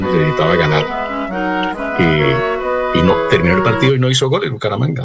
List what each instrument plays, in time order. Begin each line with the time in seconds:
0.00 bassoon B2, clarinet F#4, oboe B4, flute D#5
0.44 bassoon B3
0.66 bassoon A#3
0.85 bassoon G#3, clarinet B3, flute E5
1.08 clarinet C#4
1.27 bassoon F#3, clarinet D#4, oboe A#4, flute F#5
1.72 bassoon G#3, clarinet C#4, oboe B4, flute E5
1.91 clarinet B3
2.16 bassoon A#3, clarinet F#4, oboe C#5
2.58 bassoon B3, oboe B4, flute D#5
3.03 bassoon E3, clarinet G#4, flute C#5
3.44 bassoon F#3, clarinet F#4, oboe A#4
3.69 clarinet E4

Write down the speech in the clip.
necesitaba ganar. Y, no terminó el partido y no hizo gol en Bucaramanga.